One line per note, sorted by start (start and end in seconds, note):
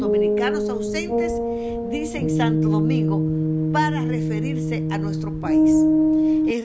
0.00 1.09 G#3
1.09 2.17 A#3
2.17 5.44 D#3
5.44 6.51 D#4